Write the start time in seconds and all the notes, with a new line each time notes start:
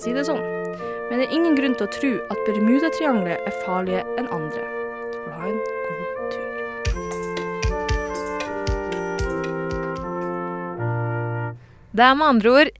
0.00 F3 F4 A4 D#5
0.78 A#3 A#4 D5
2.29 A3 C5
3.08 F5
3.83 A#3 A#4 D5
5.39 A3 C5
6.15 A#3 D5
6.55 A#4
6.92 F3 A4 C5
7.66 F#3 D4 D5
8.09 C5
8.44 G3 G4 A#4
8.86 F3
9.22 E3 C4
10.00 F3 F4 A4
10.77 A#2 D4 A#4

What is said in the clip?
si det sånn. Men det er ingen grunn til å tro at Bermudatriangelet er farligere enn andre. Så får du ha en god tur. Det er med andre ord